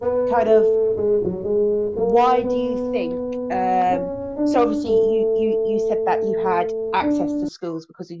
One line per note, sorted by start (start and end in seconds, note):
0.01 0.47 B3
0.47 0.96 A3
0.97 1.21 G#3
1.23 1.43 F#3
1.43 1.92 G#3
1.96 2.42 A#3
2.42 3.87 B3
3.90 4.36 C#4
4.36 4.84 D4
4.85 7.01 A3
7.01 7.48 D4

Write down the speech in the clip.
kind of, why do you think? Um, so obviously, you you you said that you had access to schools because of